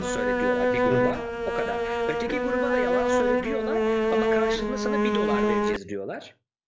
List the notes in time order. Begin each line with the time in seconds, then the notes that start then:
0.00 B3
1.14 A#3
2.31 B3
3.43 A3
4.58 G#3